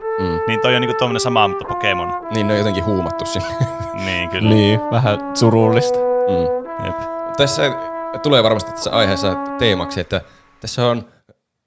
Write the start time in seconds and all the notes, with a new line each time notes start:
0.00 A4
1.07 G4
1.67 F4
2.21 E4
4.41 D4
5.02 C#4
5.56 B3
6.64 E4
8.89 C#4